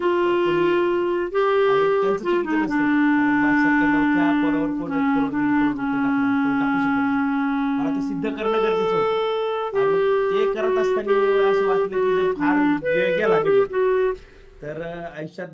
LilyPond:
\new Staff \with { instrumentName = "clarinet" } { \time 4/4 \tempo 4 = 136 f'2. g'4~ | g'4 f'8 dis'8 d'2~ | d'2. cis'4 | d'4 cis'2.~ |
cis'2. a'4~ | a'2 g'2 | fis'4 g'2 fis'4 | d'4 b'4 a'8 g'8 fis'4 | }